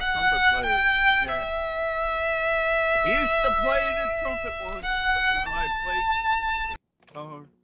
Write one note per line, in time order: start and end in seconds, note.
0.00 0.62 F#5
0.62 1.27 G5
1.27 4.82 E5
4.82 5.45 F#5
5.45 6.74 A5